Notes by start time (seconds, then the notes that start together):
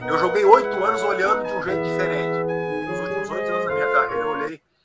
0.00 B3 D#4 B4 F#5
0.23 A#3
0.41 G#3 E4 E5
0.63 F#5
0.81 A3 C#5
1.24 B3 D#4 B4
1.43 G#5
1.65 E3 B3 G#4 E5
2.47 G#5
2.67 D#3
2.86 F3 G#4 C#5
3.09 G3
3.27 G#3 C5 D#5
3.68 A3 F4 F5
4.08 A#3 A#4 C#5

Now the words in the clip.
Eu joguei oito anos olhando de um jeito diferente. Os últimos oito anos da minha carreira eu olhei